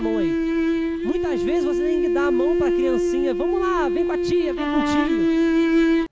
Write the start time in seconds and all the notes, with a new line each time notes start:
0.00 E4
1.01 F4
4.57 D4
5.07 E4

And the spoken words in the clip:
mão aí. Muitas vezes você tem que dar a mão para a criancinha, vamos lá, vem com a tia, vem com o tio.